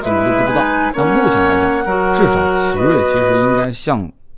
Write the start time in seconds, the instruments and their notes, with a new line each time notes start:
0.00 bassoon G#3, clarinet E4, oboe B4, flute E5
0.46 clarinet D#4, flute G#5
0.93 bassoon A#3, clarinet C#4, oboe C#5, flute F#5
1.85 bassoon F#3, clarinet F#4, oboe A#4
2.74 bassoon B3, oboe B4, flute D#5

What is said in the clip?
这我们都不知道。但目前来讲，至少奇瑞其实应该向。